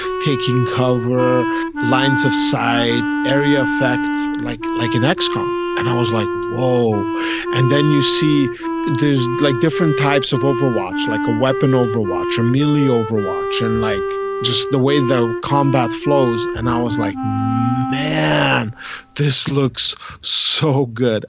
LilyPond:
\new Staff \with { instrumentName = "clarinet" } { \time 4/4 \tempo 4 = 105 fis'2 e'4 d'4~ | d'8 cis'8 d'2. | e'4 f'2. | e'4 f'2 e'4 |
f'4 g'4 f'4 d'4 | g'4 f'4 a'4 g'4~ | g'2 f'4 e'4 | f'4 e'8 d'8 c'2 | }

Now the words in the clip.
taking cover, lines of sight, area effect, like like in XCOM. And I was like, whoa. And then you see there's like different types of Overwatch, like a weapon Overwatch, a melee Overwatch, and like just the way the combat flows. And i was like man this looks so good.